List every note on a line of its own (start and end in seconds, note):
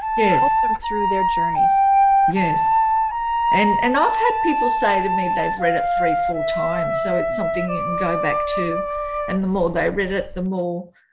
0.00 0.77 A5
0.81 1.55 A#5
1.55 2.32 G5
2.34 3.10 A5
3.10 3.87 A#5
3.87 5.58 A5
5.58 6.33 F5
6.33 7.67 E5
7.67 9.41 D5